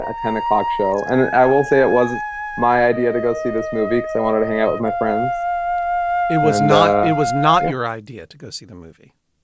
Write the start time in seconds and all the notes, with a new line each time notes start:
0.00 A#5
0.94 G#5
2.87 D#5
4.81 F5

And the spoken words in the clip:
a 10 o'clock show. And I will say it was my idea to go see this movie because I wanted to hang out with my friends. It was And, not. uh, it was not yeah. your idea to go see the movie